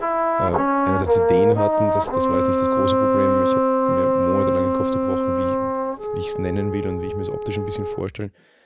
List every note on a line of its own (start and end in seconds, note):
0.00 0.52 E4
0.56 1.05 C#4
1.05 1.54 A#3
1.54 2.06 D#4
2.10 5.97 C4
5.97 8.01 G#4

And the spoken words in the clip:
äh, einerseits Ideen hatten. Das, das war jetzt nicht das große Problem. Ich habe mir monatelang den Kopf zerbrochen, wie, ich es nennen will und wie ich mir es optisch ein bisschen vorstelle.